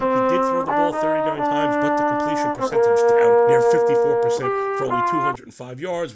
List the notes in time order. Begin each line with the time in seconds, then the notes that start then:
0.00 C4
0.69 D4
0.92 D#4
1.37 D4
2.58 C4
2.71 A#3
4.41 G4
4.89 F4